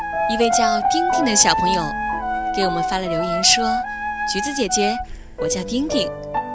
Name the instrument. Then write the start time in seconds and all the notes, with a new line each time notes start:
flute
0.00 G#5
0.40 F5
0.81 F#5
1.22 G#5
1.41 A5
1.81 G#5
2.19 F#5
3.04 E5
3.43 F#5
3.82 G#5
4.66 F#5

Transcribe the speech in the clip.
一位叫丁丁的小朋友，给我们发了留言说，橘子姐姐。我叫丁丁，